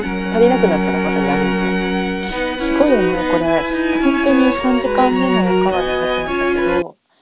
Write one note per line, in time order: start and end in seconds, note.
0.00 2.31 F#3
0.00 2.28 C#4
0.00 2.30 A#4
0.00 3.40 F#5
2.30 2.58 B3
2.30 2.58 D#4
2.30 4.00 B4
2.58 2.86 C#4
2.58 2.86 E4
2.86 3.15 D#4
2.86 3.15 F#4
3.16 3.45 B3
3.16 3.43 D#4
3.42 4.56 E4
3.42 3.72 E4
3.42 4.56 G#5
3.72 4.00 D#4
4.00 4.27 C#4
4.00 4.84 C#5
4.27 4.55 B3
4.57 4.84 A#3
4.57 6.28 F#4
4.57 5.71 A#5
4.84 5.11 G#3
4.84 5.12 B4
5.11 5.68 F#3
5.11 5.42 C#5
5.43 5.71 A#4
5.71 6.26 B3
5.71 6.26 D#5
5.71 6.82 G#5
6.26 6.82 C#4
6.26 6.82 F4
6.26 6.54 C#5
6.57 6.82 B4